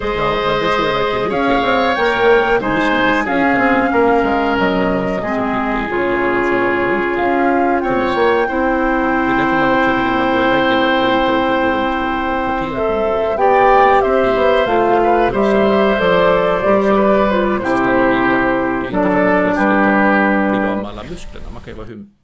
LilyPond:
<<
  \new Staff \with { instrumentName = "flute" } { \time 4/4 \tempo 4 = 92 dis''2 f''4 g''4 | gis''4 f''2 dis''4~ | dis''4 cis''2 f''4 | g''1~ |
g''2.~ g''8 e''8~ | e''8 g''4 e''4 f''4 e''8~ | e''8 d''2 c''16 d''16 c''4~ | c''4 d''4 b'2 | }
  \new Staff \with { instrumentName = "oboe" } { \time 4/4 c''2 cis''2 | c''4 gis'4 ais'2 | gis'1 | cis''4 c''2.~ |
c''1~ | c''8 d''4 c''4. b'8 c''8~ | c''2 b'4 g'4~ | g'4 a'4 g'2 | }
  \new Staff \with { instrumentName = "clarinet" } { \time 4/4 gis'2. ais'4 | dis'4 cis'2. | c'4 f'2.~ | f'4 e'2.~ |
e'2.~ e'8 a'8~ | a'8 g'2 f'4 g'8~ | g'8 a'4 g'4 f'8 e'4~ | e'4 d'2. | }
  \new Staff \with { instrumentName = "bassoon" } { \time 4/4 gis2 cis'8 c'8 ais4 | gis4 cis'8 c'8 ais8 gis8 fis4 | gis4 cis2 cis'4 | c'8 ais8 c'2.~ |
c'1~ | c'8 b4 c'8 b8 a4 g8~ | g8 f4 g4. c4~ | c4 fis4 g2 | }
>>